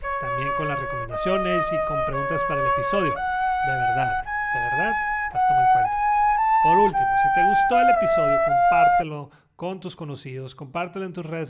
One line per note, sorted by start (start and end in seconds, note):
0.02 1.08 C#5
1.09 2.12 D#5
2.12 3.15 C#5
3.15 4.22 F#5
4.25 5.31 G#5
5.32 5.84 F#5
5.84 6.37 G#5
6.37 6.90 A5
6.92 7.71 G5
7.71 7.96 F5
7.96 8.48 E5
8.48 9.01 F5